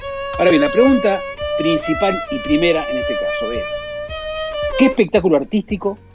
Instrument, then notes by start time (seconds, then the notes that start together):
violin
0.00 C#5
1.37 D5
1.82 E5
2.27 D5
4.08 D#5
4.54 D5
4.71 C5